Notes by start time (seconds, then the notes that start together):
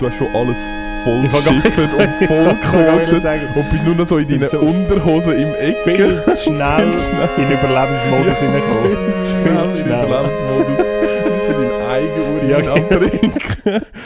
0.00 G#3 D#4 C5 G#5
4.47 G#4 D#5
6.65 C#4 C#5 F5
7.25 C4
7.79 A#3 A#4
8.35 G#3
8.91 F#3 D#5
10.02 G#3 G#4 C5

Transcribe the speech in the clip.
du hast schon alles voll geschifft und voll gekotet und bist nur noch so in deinen so Unterhosen im Eck. Viel zu schnell Viel schnell. in Überlebensmodus Ja, reinkommen. Viel zu schnell zu in. Überlebensmodus. Du bist so deinen eigenen Urin Ja, am Trinken